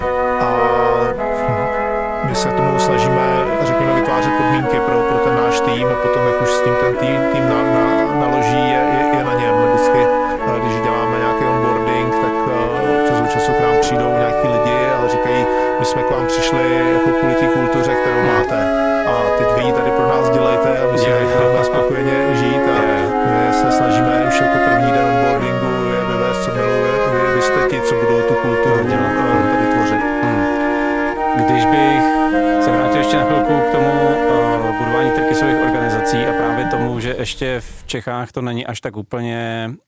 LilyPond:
<<
  \new Staff \with { instrumentName = "flute" } { \time 4/4 \tempo 4 = 52 dis''4 e''4 dis''4 e''8 gis''8 | fis''4 d''4 e''4 fis''4 | gis''4 a''2 fis''4~ | fis''8 a''4. gis''2~ |
gis''4 fis''8 e''8 dis''4 cis''4 | fis''4 f''4 dis''2 | cis''4 gis''2 g''4 | f''2 g''2 | }
  \new Staff \with { instrumentName = "flute" } { \time 4/4 fis'4 gis'4 a'4 b'4 | cis''4 b'4. a'4. | b'4 cis''2 a'4 | d''4 b'2. |
e''8 dis''8 cis''4 b'4 gis'4~ | gis'8 dis''4 cis''4. c''4 | ais'4 gis'4 ais'2 | c''4 ais'2. | }
  \new Staff \with { instrumentName = "cello" } { \time 4/4 b2 fis'4 e'8 dis'8 | cis'4 fis'4 e'4 d'4~ | d'4 e'2 d'8 a'8 | fis'2 e'4. fis'8 |
gis'4 cis'4 fis'4 f'4 | dis'4 f'8 gis'8 ais'4 gis'8 fis'8 | f'4 dis'4 f'4 dis'4~ | dis'4 d'4 dis'4 d'4 | }
  \new Staff \with { instrumentName = "bassoon" } { \time 4/4 b8 ais8 gis4 fis4 gis4 | ais4 b4 cis'4 d'4 | b4 a2 d4~ | d4 dis'4 e'4. dis'8 |
cis'8 b8 ais4 b4 cis'4 | c'4 cis'4 fis4 gis4 | ais4 c'4 d'4 dis'4 | gis4 ais4 dis2 | }
>>